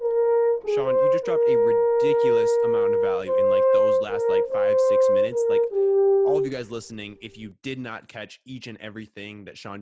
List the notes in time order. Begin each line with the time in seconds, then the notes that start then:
0.00 A#4
0.63 G#4
0.83 C5
1.23 A#4
3.25 C5
4.08 A#4
4.50 C5
5.31 A#4
5.71 G4